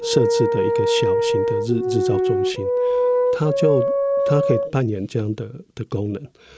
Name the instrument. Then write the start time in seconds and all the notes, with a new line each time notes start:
horn
0.00 A#4
1.68 F#4
2.54 B4
3.42 C#5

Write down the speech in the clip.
设置的一个小型的日日照中心，它就。它可以扮演这样的的功能，